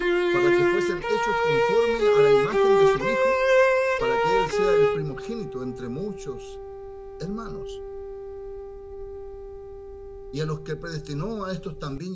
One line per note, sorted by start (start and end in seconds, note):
0.00 0.99 F4
1.01 1.99 A#4
1.99 2.49 G#4
2.51 3.00 G4
3.00 3.99 C5
3.99 4.49 A#4
4.50 4.97 G#4
4.97 11.97 G4